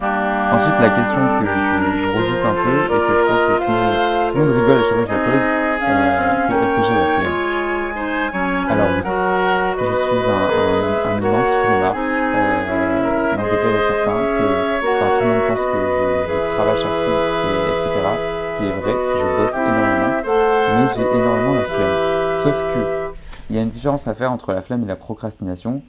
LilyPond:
<<
  \new Staff \with { instrumentName = "flute" } { \time 4/4 \tempo 4 = 83 g'4. a'8 ais'4 c''4 | d''8 dis''8 f''4 cis''4 dis''4 | f''4 g''4 gis''2~ | gis''8 fis''4 dis''4. e''8 fis''8~ |
fis''8 gis''4 e''4 dis''4 e''8~ | e''8 fis''8 e''8 dis''4 e''4.~ | e''2 dis''4 e''4 | fis''4 dis''4 e''2 | }
  \new Staff \with { instrumentName = "oboe" } { \time 4/4 d'2 g'8 ais'4 a'8 | ais'4 c''4 ais'4 gis'4~ | gis'4 cis''2 c''8 cis''8 | b'8 ais'4 b'2 cis''8~ |
cis''8 gis'4. ais'8 c''4 cis''8~ | cis''4. b'2~ b'8~ | b'2~ b'8 a'8 g'4 | c''4 b'2. | }
  \new Staff \with { instrumentName = "clarinet" } { \time 4/4 ais4. c'8 d'4 f'4~ | f'2. dis'4 | cis'4. dis'8 f'4 dis'8 cis'8~ | cis'8 fis'2 gis'4 fis'8~ |
fis'8 dis'4 e'4 gis'4.~ | gis'8 fis'2 gis'4.~ | gis'2 fis'4 e'4 | a'4 fis'4 g'2 | }
  \new Staff \with { instrumentName = "bassoon" } { \time 4/4 g2. f4 | ais4 a4 ais4 c'4 | cis'8 c'8 ais4 gis4. fis8 | f8 fis4 b4 ais8 gis8 ais8~ |
ais8 c'4 cis'4 gis4 cis'8~ | cis'8 ais4 b4 e4.~ | e2 b4 c'4 | a4 b4 e2 | }
>>